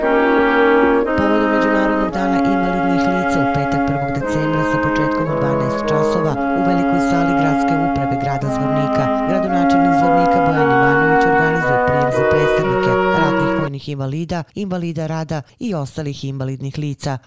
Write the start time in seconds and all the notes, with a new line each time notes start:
0.00 A#3 C#4 G4 C#5
1.04 C4 D#4 G#4 D#5
2.10 C#4 F5
4.20 G#3 D#4 C5
5.24 E3 G#3 C#5
5.82 D#3
6.31 C#3 C#4 F5
8.40 G#3 C4 D#5
9.46 C#4 F5
10.00 B3
10.51 A#3 F#4 F#5
11.58 B3 D#5
12.11 D#3 F#4 B4
12.62 F#3 A#4 C#5
13.13 E4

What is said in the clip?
Povodom Međunarodnog dana invalidnih lica u petak 1. decembra sa početkom u 12 časova u velikoj sali gradske uprave grada Zvornika, gradonačelnik Zvornika Bojan Ivanović organizuje prijem za predstavnike ratnih vojnih invalida, invalida rada i ostalih invalidnih lica,